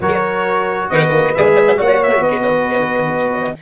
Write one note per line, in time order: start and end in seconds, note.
0.00 0.88 F#3
0.00 1.35 F#4
0.00 0.90 A#4
0.00 0.89 C#5
0.89 1.11 B3
0.89 1.80 B4
0.89 1.34 D#5
1.11 1.33 A#3
1.34 1.80 G#3
1.34 1.76 G#4
1.34 1.79 E5
1.76 2.20 A#3
1.76 3.55 F#4
1.76 2.20 C#5
1.76 2.03 F#5
2.03 2.23 E5
2.20 3.54 B3
2.20 3.55 B4
2.20 3.55 D#5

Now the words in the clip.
hacía. Pero como que te vas saltando de eso y que no, pues ya no es carne enchilada.